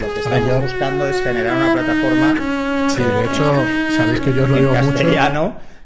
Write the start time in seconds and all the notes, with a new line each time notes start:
0.01 G#4
0.60 F#4
1.48 E4
1.77 D#4
2.38 C#4
2.97 B3
3.24 C#4
3.55 D#4
4.17 C#4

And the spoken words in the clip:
lo que Ahora estamos yo- buscando es generar una plataforma. Sí, en- de hecho, en- sabéis que yo os lo en digo mucho. castellano,